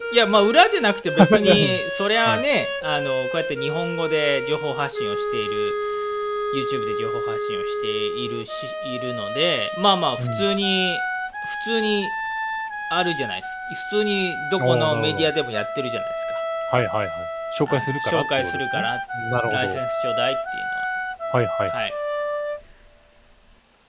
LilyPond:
\new Staff \with { instrumentName = "clarinet" } { \time 4/4 \tempo 4 = 85 ais'4. c''8 cis''4 dis''8 cis''8 | c''4 ais'2 gis'4~ | gis'1 | dis''2~ dis''8 e''8 fis''4 |
gis''4 a''4 gis''4 fis''4~ | fis''2 e''2~ | e''4 a''4 g''4 fis''4 | e''4 fis''4 e''4 d''4 | }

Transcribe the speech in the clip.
いやまあ裏じゃなくて別に そりゃね、あのこうやって日本語で情報発信をしている YouTube で情報発信をしているしいるのでまあまあ普通に、普通にあるじゃないですか普通にどこのメディアでもやってるじゃないですかはいはいはい。紹介するから、紹介するか。ら。ライセンスちょうだいっていうのははいはい。はい